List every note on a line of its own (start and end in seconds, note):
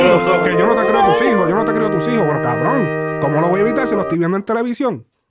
0.00 0.49 F3
0.00 0.49 C4
0.00 0.50 A4
0.00 0.51 F5
0.49 0.99 A3
0.49 1.50 F4
0.49 1.01 C5
0.49 1.01 D#5
1.02 1.53 A#3
1.02 4.15 A#4
1.02 1.53 D5
1.53 3.65 D#3
1.53 4.15 G4
1.53 4.15 D#5
3.65 3.89 D#4
3.89 4.15 C#4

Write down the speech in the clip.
hijos, que yo no te creo a tus hijos, yo no te creo a tus hijos, pero cabrón, ¿cómo lo voy a evitar si lo estoy viendo en televisión?